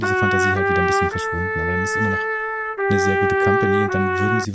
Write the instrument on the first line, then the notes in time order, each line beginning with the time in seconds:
trumpet
0.02 F#4
0.56 G4
1.11 A4
2.78 G4
3.88 F#4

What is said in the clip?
diese Fantasie halt wieder ein bisschen verschwunden. Aber dann ist immer noch eine sehr gute Company und dann würden sie